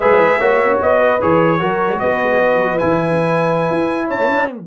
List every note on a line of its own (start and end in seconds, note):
0.00 0.40 G#3
0.00 0.40 G#4
0.00 0.39 B4
0.00 0.79 E5
0.39 0.80 A#3
0.39 1.20 F#4
0.39 0.99 C#5
0.81 1.21 B3
0.81 1.21 D#5
0.99 1.59 B4
1.21 1.60 E3
1.21 1.59 G#4
1.21 1.99 C#5
1.59 2.00 F#3
1.59 2.79 F#4
1.59 2.00 A#4
1.99 2.81 B3
1.99 4.07 B4
1.99 2.78 D#5
2.78 3.70 E3
2.78 4.48 E4
2.78 4.08 G#5
3.70 4.10 E4
4.07 4.48 C#4
4.07 4.47 C#5
4.07 4.48 A5